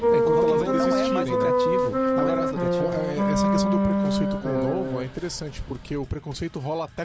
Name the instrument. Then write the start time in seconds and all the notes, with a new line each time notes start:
bassoon
0.00 A#3
0.64 C4
1.27 B3
1.91 C4
2.54 F3
3.15 G3
4.41 C3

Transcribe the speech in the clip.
É, enquanto o rock and elas roll ainda não é mais né? lucrativo. Não Agora, é mais lucrativo. é, essa questão do preconceito com o novo é interessante, porque o preconceito rola até